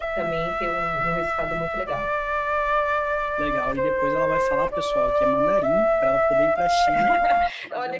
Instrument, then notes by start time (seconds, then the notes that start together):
flute
0.00 E5
1.86 D5
3.76 C5
4.70 D5
5.62 E5
6.55 F5